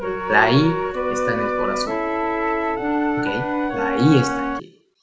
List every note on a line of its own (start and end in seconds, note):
0.00 0.93 F#3
0.00 1.87 F#4
0.00 0.92 A#4
0.00 0.93 C#5
0.93 1.84 B3
0.93 1.87 B4
0.93 1.86 D5
1.84 2.77 C#4
1.84 2.79 E4
1.84 3.25 A4
1.84 2.76 E5
2.76 3.71 D4
2.76 4.60 F#5
3.25 3.70 B4
3.70 4.60 A#3
3.70 4.60 C#4
3.70 4.60 C#5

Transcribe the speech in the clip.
La I está en el corazón. ¿Ok? La I está aquí.